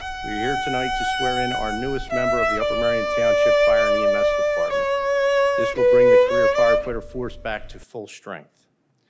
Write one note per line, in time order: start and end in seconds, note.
0.00 2.09 F#5
2.09 2.60 E5
2.60 4.69 D5
4.69 5.75 C#5
5.76 6.28 B4
6.28 6.55 C#5
6.55 6.81 D5